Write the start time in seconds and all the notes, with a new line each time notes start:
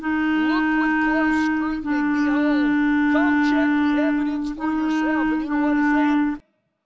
0.00 D#4
1.82 D4
4.56 D#4
5.45 D4